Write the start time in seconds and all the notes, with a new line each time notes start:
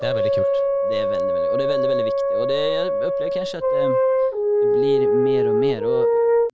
0.00 C#5
3.60 C5
4.32 G#4
5.77 A#4